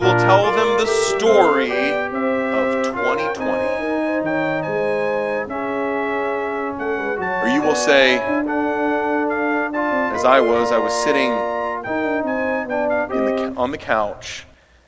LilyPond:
<<
  \new Staff \with { instrumentName = "trumpet" } { \time 4/4 \tempo 4 = 142 ais'4 d''4 e''4 f''4 | g''4 e''2 f''8 g''8 | gis''2 g''4 gis''4~ | gis''4 e''2. |
fis''4 a''4 gis''2 | fis''2 f''4 a''4 | b''16 c'''8. ais''2. | g''4 gis''4 g''8 f''8 dis''4 | }
  \new Staff \with { instrumentName = "horn" } { \time 4/4 f'4 ais'2 c''4 | d''4 c''2 ais'4 | c''4 ais'8 c''8 cis''4 c''4~ | c''4 gis'2. |
a'8 b'8 cis''4 d''4 cis''4 | a'2. d''4 | dis''4 d''2. | ais'4 c''4 d''4 c''4 | }
  \new Staff \with { instrumentName = "trombone" } { \time 4/4 d'4 f'4 g'4 c'4 | g'2. f'4 | dis'1~ | dis'4 cis'2.~ |
cis'4 fis'2 e'4 | d'2. f'4~ | f'1 | dis'2 d'4 g'4 | }
  \new Staff \with { instrumentName = "tuba" } { \time 4/4 ais,4 ais4 a8 g8 a4 | b4 c'2 cis'4 | c'8 cis'8 dis'4 dis4 gis4~ | gis4 cis'2. |
a8 gis8 fis4 b4 cis'8 d'8~ | d'2.~ d'8 c'8 | ais8 a8 ais2. | dis'8 d'8 c'4 b4 c'4 | }
>>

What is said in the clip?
will tell them the story of 2020. Or you will say, as I was, I was sitting in the, on the couch